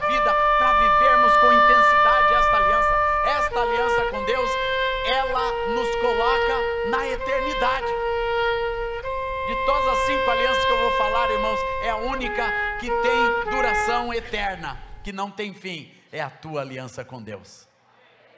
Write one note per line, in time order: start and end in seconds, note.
0.00 3.51 D5
3.51 4.12 A#4
4.12 5.35 C5
5.36 7.19 A#4
7.19 7.80 C5
7.80 9.03 A#4
9.03 12.21 C5
12.21 12.83 G#4
12.87 13.45 A#4
13.45 14.06 G#4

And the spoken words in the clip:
vida, para vivermos com intensidade esta aliança. Esta aliança com Deus, ela nos coloca na eternidade. De todas as cinco alianças que eu vou falar, irmãos, é a única que tem duração eterna, que não tem fim, é a tua aliança com Deus.